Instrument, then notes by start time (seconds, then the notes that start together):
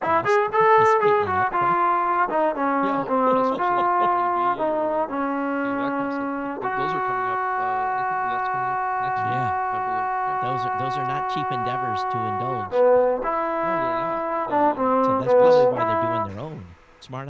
trombone
0.02 E4
0.24 G#4
0.52 A4
1.00 G#4
1.26 F#4
1.52 F4
2.29 D#4
2.55 C#4
3.07 C4
3.57 F4
4.58 D#4
5.08 C#4
6.62 F#4
12.70 B3
13.23 E4
14.49 D4
14.75 C4
15.24 B3
15.77 E4